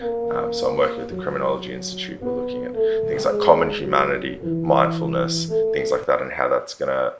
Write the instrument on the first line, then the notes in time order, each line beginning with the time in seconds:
tuba
0.00 A#3
1.10 F#3
2.21 B3
2.73 A3
3.27 G#3
3.83 F#3
4.42 E3
5.48 A3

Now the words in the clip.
Um, so I'm working with the Criminology Institute. We're looking at things like common humanity, mindfulness, things like that, and how that's going to.